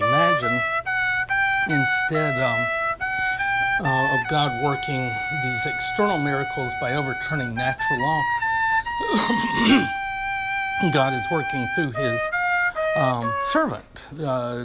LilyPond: \new Staff \with { instrumentName = "trumpet" } { \time 4/4 \tempo 4 = 141 d''4 e''4 fis''4 g''4 | fis''4 e''2 fis''4 | g''4 a''4 fis''2~ | fis''1~ |
fis''4.~ fis''16 g''8 a''8 ais''4 a''16~ | a''8. ais''2 g''4~ g''16~ | g''1 | dis''4 f''4 dis''4 cis''4 | }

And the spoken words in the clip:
imagine. Instead um, uh, of God working these external miracles by overturning natural law, God is working through His um, servant uh,